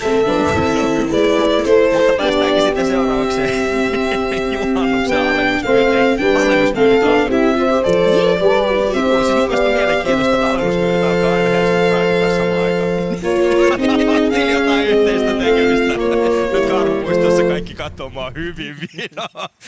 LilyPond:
<<
  \new Staff \with { instrumentName = "violin" } { \time 4/4 \tempo 4 = 109 e''2 d''4 c''4 | d''4 e''2.~ | e''8. f''8 g''4 f''4 g''8.~ | g''16 f''4 e''4 d''4.~ d''16~ |
d''16 e''4 f''4 e''4 f''8.~ | f''1 | cis''4 dis''4 f''4 dis''4 | f''4 cis''2 c''4 | }
  \new Staff \with { instrumentName = "horn" } { \time 4/4 a'2 b'4 a'4 | g'1~ | g'2~ g'16 c''4 b'8.~ | b'16 a'4 g'8 c''4. b'8.~ |
b'16 c''4 d''4 c''4.~ c''16~ | c''1 | ais'4 gis'2~ gis'8 fis'8 | f'2 e'4 f'4 | }
  \new Staff \with { instrumentName = "viola" } { \time 4/4 c'8 d'8 e'2. | d'4 c'2.~ | c'4~ c'16 d'4 c'4 d'8.~ | d'16 c'8 d'8 e'8 f'16 g'16 a'4 g'8.~ |
g'2.~ g'16 a'8.~ | a'1 | f'4 dis'4 cis'4 c'4~ | c'4 ais4 g4 a4 | }
  \new Staff \with { instrumentName = "tuba" } { \time 4/4 a8 b8 c'4 gis4 a4 | b4 c'2.~ | c'4~ c'16 b4 a4 g8.~ | g16 a8 b8 c'4 f4 g8.~ |
g16 c'4 b4 c'4 f8.~ | f1 | ais4 c'4 cis'4 gis4 | a4 ais2 f4 | }
>>